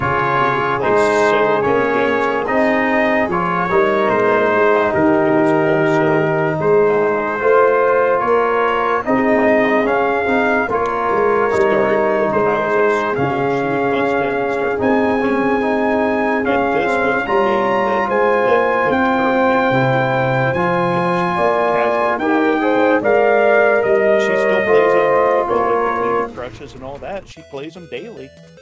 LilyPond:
<<
  \new Staff \with { instrumentName = "trumpet" } { \time 4/4 \tempo 4 = 73 cis''4 c''4 cis''4 dis''4 | cis''4 c''4 ais'2 | c''2 cis''4 dis''4 | f''4 cis''2 c''4 |
f''2 gis''2 | f''4 ais''4 gis''4 g''4~ | g''4 gis''2 g''4 | f''4 dis''2 cis''4 | }
  \new Staff \with { instrumentName = "horn" } { \time 4/4 gis'1~ | gis'8 ais'4 gis'8 g'2 | gis'4 c''4 ais'4 gis'4~ | gis'4 ais'2 gis'4~ |
gis'1~ | gis'4 cis''4 c''2~ | c''2 d''4 ais'8 c''8 | d''4 dis''8 cis''8 c''4 ais'4 | }
  \new Staff \with { instrumentName = "trombone" } { \time 4/4 f'4 dis'4 cis'4 dis'4 | f'8 dis'2.~ dis'8~ | dis'4 f'2 dis'4 | cis'8 dis'8 f'4 dis'2 |
cis'2 dis'8 cis'8 dis'4 | cis'8 c'8 f'2. | e'4 f'2 g'8 gis'8 | ais'2 f'2 | }
  \new Staff \with { instrumentName = "tuba" } { \time 4/4 cis4 gis4 ais4 c'4 | f8 g8 gis4 dis2 | gis4 a4 ais4 c'4 | cis'8 c'8 ais8 gis8 g4 gis4 |
cis4 cis'4 c'2 | cis'4 g4 gis8 ais8 c'4 | c4 f4 ais4 dis'4 | gis4 g4 a4 ais4 | }
>>